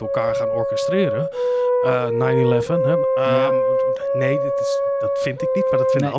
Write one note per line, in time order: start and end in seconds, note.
0.00 1.33 C#5
1.33 1.99 B4
1.99 2.65 A#4
2.65 3.98 C5
3.98 5.33 C#5
5.36 6.03 C5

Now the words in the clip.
elkaar gaan orchestreren. Eh 9-11. Hè? Ehm, Nee, dat, is, dat vind ik niet, maar dat vinden Nee.